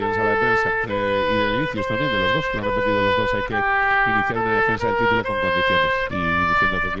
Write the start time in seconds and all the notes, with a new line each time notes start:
0.00 A4
0.89 B4
1.75 C5
2.62 B4
3.51 G4
4.34 A4
4.79 A#4
5.24 C5
6.10 D5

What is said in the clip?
en sala de prensa eh, y de Vinicius también, de los dos. Lo han repetido los dos. Hay que iniciar una defensa del título con condiciones y diciendo que aquí